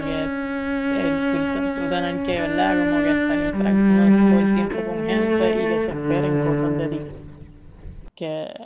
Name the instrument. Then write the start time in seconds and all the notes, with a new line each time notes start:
cello
0.00 C#4
2.36 D4
3.53 G3
4.72 A3
5.90 D3